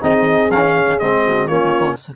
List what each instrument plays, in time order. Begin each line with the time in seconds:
0.00 tuba C4, trombone D#4, horn G#4, trumpet D#5
0.51 trombone C#4, tuba C#4, trumpet F5
0.98 tuba G#3, trombone C4, trumpet D#5
1.26 horn F#4
1.46 tuba A#3, trombone C#4, horn F4, trumpet C#5